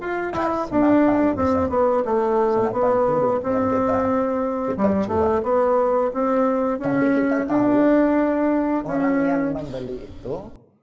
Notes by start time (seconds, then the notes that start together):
0.00 F4
0.32 E4
0.70 D4
1.35 C4
1.69 B3
2.05 A3
2.72 B3
3.42 C4
4.76 G3
5.07 A3
5.42 B3
6.13 C4
6.78 C#4
7.47 D4
8.86 C#4